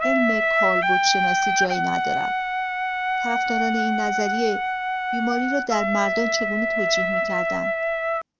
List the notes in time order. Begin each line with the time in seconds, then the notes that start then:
0.00 E5
0.82 G5
1.69 F#5
5.69 E5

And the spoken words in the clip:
علم کالبد شناسی جایی ندارد. طرفداران این نظریه بیماری را در مردان چگونه توجیه می کردند